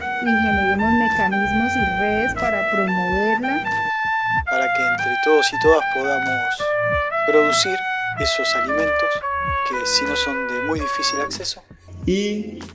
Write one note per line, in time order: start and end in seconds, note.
0.00 0.25 F#5
0.25 0.78 G5
0.78 1.31 A5
1.31 2.35 G5
2.35 2.87 E5
2.87 3.39 A5
3.42 3.65 G5
3.65 4.44 A5
4.46 4.98 F5
4.98 5.50 G5
5.52 5.78 A5
5.79 6.03 G5
6.03 6.56 F#5
6.58 7.11 D5
7.11 7.63 E5
7.63 8.16 F#5
8.16 8.67 E5
8.67 9.20 D5
9.21 9.72 C#5
9.72 10.78 B4
10.79 11.32 C#5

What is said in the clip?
y generemos mecanismos y redes para promoverla. Para que entre todos y todas podamos producir esos alimentos que si no son de muy difícil acceso. Y